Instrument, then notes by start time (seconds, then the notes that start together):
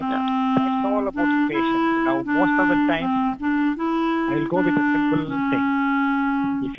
clarinet
0.00 C4
1.13 D4
1.50 E4
2.24 D4
2.97 C4
3.39 D4
3.76 E4
4.52 D4
5.26 C#4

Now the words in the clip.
yeah. That's all about patience. Now, most of the time, I'll go with a simple thing. If